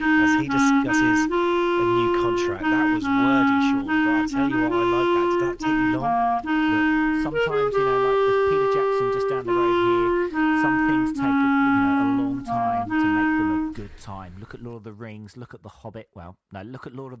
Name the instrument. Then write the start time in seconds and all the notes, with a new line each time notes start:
clarinet
0.00 D#4
0.46 C#4
0.85 D#4
1.28 F4
2.59 D#4
3.00 C#4
3.85 D#4
4.28 C#4
4.48 D#4
4.69 F4
5.59 D#4
5.98 A#3
6.43 D#4
7.31 A#4
7.49 G#4
7.71 G4
9.44 F4
10.30 D#4
11.13 C#4
12.44 A#3
12.86 D#4